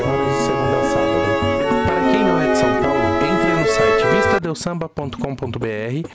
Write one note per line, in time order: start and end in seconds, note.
0.00 0.80 C#3
0.00 1.60 E4
0.00 1.61 G#4
0.00 2.01 C#5
0.80 2.00 C#4
1.61 2.82 F#4
1.61 2.41 A4
2.00 2.80 C4
2.00 2.81 D#5
2.42 3.62 G#4
2.81 3.61 C#4
2.81 3.62 E4
2.81 4.39 E5
3.61 4.39 A3
3.61 4.01 A4
3.61 3.98 C#5
3.98 4.39 G4
3.98 4.38 B4